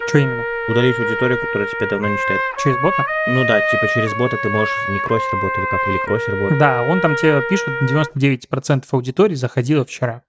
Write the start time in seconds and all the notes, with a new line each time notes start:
0.00 A#4
2.02 C5
2.56 C#5
3.06 D#5
4.06 C#5
5.08 C5
6.06 A#4